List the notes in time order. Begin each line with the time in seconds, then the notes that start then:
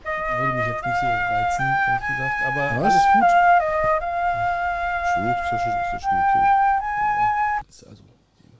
0.04 D#5
0.82 F5
1.59 G5
2.00 G#5
2.83 G5
3.21 F5
3.59 D#5
3.99 F5
6.02 G5
6.80 G#5